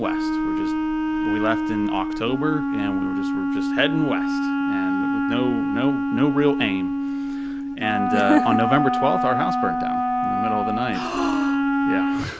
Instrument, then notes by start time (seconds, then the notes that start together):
clarinet
0.00 D#4
2.24 C#4
7.78 B3
11.13 C#4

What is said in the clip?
west. We're just we left in October, and we were just we're just heading west, and with no no no real aim. And uh, on November twelfth, our house burnt down in the middle of the night. yeah,